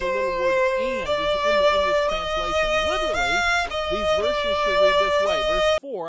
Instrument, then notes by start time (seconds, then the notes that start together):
violin
0.00 C5
1.05 D5
2.09 D#5
3.13 F5
3.70 D#5
4.22 D5
5.26 D#5